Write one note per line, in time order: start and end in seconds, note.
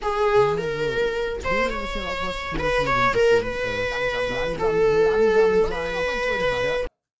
0.02 0.57 G#4
0.57 1.43 A#4
1.43 1.70 C5
1.70 2.55 C#5
2.58 2.86 B4
2.86 3.14 C#5
3.14 3.42 A#4
3.42 4.56 B4
4.58 5.71 A4
5.71 6.85 B4